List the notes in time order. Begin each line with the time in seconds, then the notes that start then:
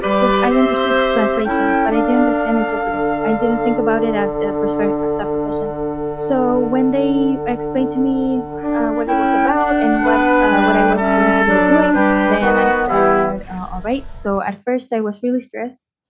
0.00 G3 G4 B4 D5
0.48 C4 C5 E5
1.44 C#4 E4 A4 G5
1.89 D4 F5
2.90 D3
3.80 F#5
8.61 D4
9.05 C#4 E4 G5
9.52 D4 F#5
10.02 B3 B4
10.50 G3 G5
10.96 C#4 A4 E5
11.45 F#3 D4 D5
11.93 G3 G4 B4
12.39 D#3 B3 F#4
12.88 E3 E4 G4